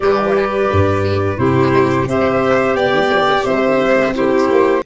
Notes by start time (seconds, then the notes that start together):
0.00 G3 G4 B4 D5
0.71 G2
1.36 C3 E4 G4 C5
2.07 C4 G4 C5 E5
2.74 B3 D5 G5
3.44 C4 C5 E5
4.14 E4 G4 C5
4.50 A#3